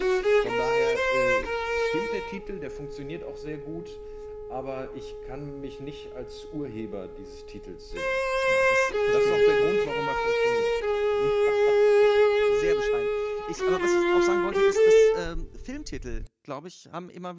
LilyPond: \new Staff \with { instrumentName = "violin" } { \time 4/4 \tempo 4 = 126 fis'8 gis'8 ais'4 c''4 ais'4~ | ais'4 gis'2.~ | gis'1~ | gis'1~ |
gis'8. c''2 gis'4~ gis'16~ | gis'8. ais'2 gis'4~ gis'16~ | gis'1~ | gis'8 fis'8 f'4. g'8 a'4 | }